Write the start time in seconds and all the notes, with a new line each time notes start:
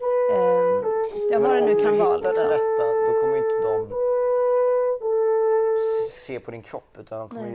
0.00 B4
0.83 A4
1.11 G#4
2.21 A4
3.90 B4
5.01 A4